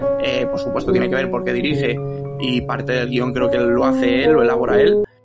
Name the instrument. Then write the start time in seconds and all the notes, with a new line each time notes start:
tuba
0.00 C#4
0.86 F#3
1.69 C#3
3.37 C#4
3.79 C4
4.23 A#3
4.68 G#3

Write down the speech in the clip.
eh, por supuesto, tiene que ver porque dirige y parte del guion creo que lo hace él, lo elabora él,